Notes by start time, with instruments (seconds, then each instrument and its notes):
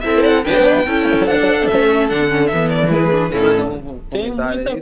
0.00 cello C4, viola E4, violin A4 E5
0.24 violin F#5
0.44 cello B3, viola D4, violin B4 G5
0.86 cello C#4, viola E4, violin A4
1.26 cello D4, viola D4, violin F#5
1.67 cello A3, viola C#4, violin E5
2.08 cello D3, viola D4, violin F#5
2.27 viola C#4
2.47 cello E3, violin E5
2.53 viola B3
2.69 violin D5
2.88 viola E4, violin G#4 B4
3.11 viola D4
3.30 cello A2, viola C#4, violin E4 A4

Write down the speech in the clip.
Que? Tem mais algum Tem comentário aí?